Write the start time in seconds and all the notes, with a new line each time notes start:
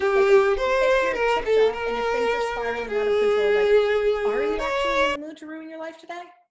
0.00 G4
0.57 C5
1.13 A#4
1.45 A4
1.73 A#4
2.87 G#4
4.58 C#5